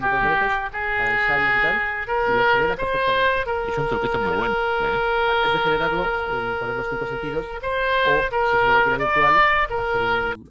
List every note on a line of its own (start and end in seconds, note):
0.00 0.69 G4
0.73 2.07 G#4
2.07 2.76 A#4
2.78 3.46 C5
3.46 7.60 A#4
7.62 8.31 C5
8.31 8.99 A#4
8.99 9.68 D5
9.70 10.35 A#4